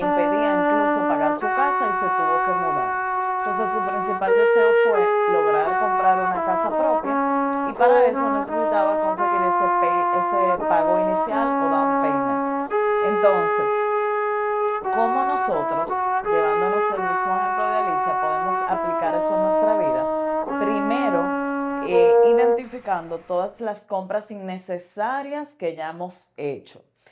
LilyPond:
\new Staff \with { instrumentName = "trombone" } { \time 4/4 \tempo 4 = 85 d'2 fis'2~ | fis'2 ais'4 gis'4 | fis'4 e'8 dis'8 cis'4 b8 cis'8 | dis'4 f'2 dis'4 |
cis'2 gis'2~ | gis'4 fis'4 e'8 fis'8 gis'4 | fis'2~ fis'8 e'8 dis'4~ | dis'4 cis'2 ais4 | }